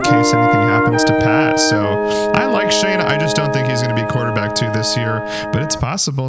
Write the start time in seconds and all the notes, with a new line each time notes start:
0.00 D4 F4 A#4 F5
0.91 D#4 G5
1.79 G#3 C5 G#5